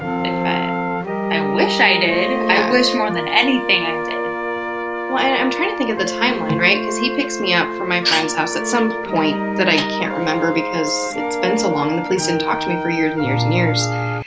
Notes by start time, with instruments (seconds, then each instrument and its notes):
0.00 double bass F3, saxophone C4 A4, trumpet F5
1.02 double bass G3, saxophone G4 A#4, trumpet D#5
2.06 double bass A3, saxophone F4 C5
3.09 double bass A#3, saxophone A#4, trumpet D5
5.95 double bass A3, saxophone C5, trumpet C5
8.01 double bass A#3, saxophone A#4, trumpet D5
8.52 double bass A3
9.05 double bass G3, saxophone D#4, trumpet D#5
10.09 double bass G#3, saxophone C5, trumpet F5
11.10 double bass A#3, saxophone D4 A#4
12.15 double bass D#3, saxophone D#4, trumpet G5
13.17 double bass A#2, saxophone D4, trumpet F5
13.72 saxophone G#4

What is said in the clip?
if I, I wish I did. Yeah. I wish more than anything I did. Well, I, I'm trying to think of the timeline, right? Because he picks me up from my friend's house at some point that I can't remember because it's been so long and the police didn't talk to me for years and years and years.